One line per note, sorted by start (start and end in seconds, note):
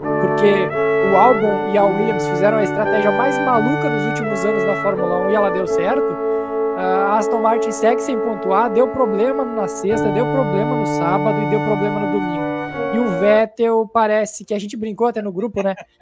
0.00 0.71 D3
0.00 0.72 A3
0.00 0.71 F#4
0.00 0.69 D5
0.69 1.07 A3
0.69 1.43 C#4
0.69 1.77 A4
0.69 1.40 E5
1.08 1.42 G3
1.40 1.77 F#3
1.40 4.26 D4
1.40 2.81 F#5
1.77 2.10 E3
1.77 2.12 G4
2.10 2.81 D3
2.10 2.45 A4
2.45 2.80 F#4
2.81 3.53 G3
2.81 3.52 B4
2.81 3.52 G5
3.52 4.22 D3
3.52 12.34 A4
3.52 4.22 F#5
4.22 4.93 A3
4.22 4.95 C#4
4.22 4.93 E5
4.95 5.66 B3
4.95 5.66 D4
4.95 5.65 D5
5.65 9.91 A3
5.65 9.89 C#4
5.65 9.88 E5
9.88 12.01 D3
9.88 12.70 D4
9.88 13.41 F#5
12.01 12.72 D4
12.34 12.69 B4
12.70 13.41 A#3
12.70 13.41 C#4
12.70 13.41 C#5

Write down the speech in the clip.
porque o Albon e a Williams fizeram a estratégia mais maluca dos últimos anos na Fórmula 1 e ela deu certo. A Aston Martin segue sem pontuar, deu problema na sexta, deu problema no sábado e deu problema no domingo. E o Vettel parece que a gente brincou até no grupo, né?